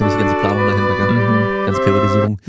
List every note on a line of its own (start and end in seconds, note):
0.00 0.57 D4
0.00 1.14 F#4
0.00 0.55 A4
0.00 1.70 D5
0.55 1.14 B3
0.55 1.69 B4
1.14 1.71 G3
1.14 2.28 G4
1.70 2.28 C4
1.70 2.28 C5
1.70 2.27 E5